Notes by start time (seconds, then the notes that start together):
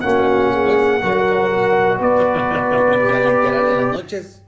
0.00 A#3 C#4 F#4 F#5
0.52 G#4
1.01 F#3 F#4 A#4
1.99 B3 B4 D5
2.98 G4